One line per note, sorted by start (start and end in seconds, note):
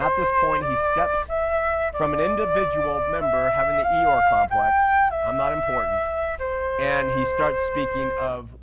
0.00 0.61 C5
0.61 1.24 D5
1.28 1.92 E5
1.92 3.20 D5
3.20 3.82 E5
3.82 4.46 F5
4.49 5.10 G5
5.10 6.38 E5
6.38 8.29 C5